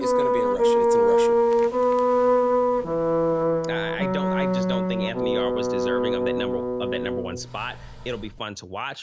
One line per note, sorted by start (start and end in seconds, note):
0.00 0.57 B3
0.57 1.70 A#3
1.70 2.84 B3
2.84 3.97 E3
3.98 5.11 F#3
5.11 7.38 B2